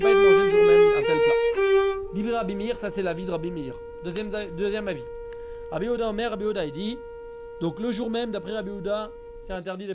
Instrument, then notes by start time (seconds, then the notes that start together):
violin
0.00 G4
0.50 G#4
1.01 A#4
1.55 G4
2.06 A#4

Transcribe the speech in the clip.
pas être mangé le jour même, un tel plat. Divré Rabbi ça c'est l'avis de Rabbi Deuxième, deuxième avis. Rabbi Oda Omer, Rabbi il dit, donc le jour même, d'après Rabbi Oda, c'est interdit